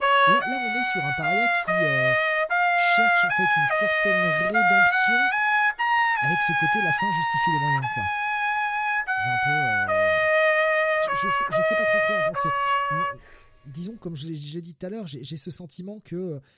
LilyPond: \new Staff \with { instrumentName = "trumpet" } { \time 4/4 \tempo 4 = 146 cis''4 fis''2 f''4 | dis''2 f''2 | gis''4 dis''2 f''4 | fis''4 gis''4 ais''4 gis''4~ |
gis''4 ais''2 gis''4~ | gis''2 fis''2 | dis''2. cis''4 | dis''2 cis''2 | }